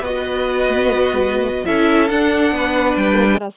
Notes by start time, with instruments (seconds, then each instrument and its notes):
0.00 cello B3, viola F#4, violin B4 D#5
1.65 cello C#4, viola E4, violin A4 E5
2.08 viola D4, cello D4, violin F#5
2.51 cello B3, violin B4
2.96 cello G3, violin G5